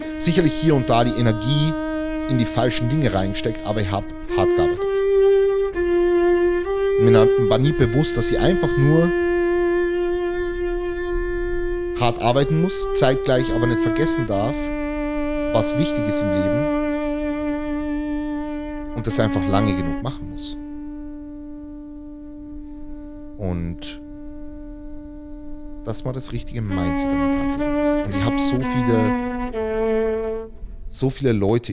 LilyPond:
\new Staff \with { instrumentName = "viola" } { \time 4/4 \tempo 4 = 63 dis'1~ | dis'8 f'8 g'4 f'4 g'4 | f'1~ | f'4 g'4 e'4 d'4~ |
d'1 | cis'4 d'2.~ | d'1 | cis'4 d'8 cis'8 b4 a4 | }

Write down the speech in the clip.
sicherlich hier und da die Energie in die falschen Dinge reingesteckt, aber ich habe hart gearbeitet. Und mir war nie bewusst, dass sie einfach nur hart arbeiten muss, zeitgleich aber nicht vergessen darf, was wichtig ist im Leben und das einfach lange genug machen muss. Und dass man das richtige Mindset an den Tag legen muss. Und ich habe so viele, so viele Leute